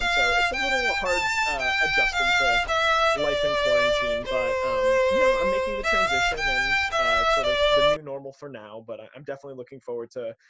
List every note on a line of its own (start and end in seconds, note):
0.00 0.52 F5
0.53 1.05 G5
1.05 1.58 A5
1.59 2.12 G5
2.12 2.65 F5
2.67 3.17 E5
3.17 4.23 D5
4.25 5.83 C5
5.83 6.07 E5
6.07 6.33 F5
6.37 6.90 G5
6.91 7.43 E5
7.43 7.96 D5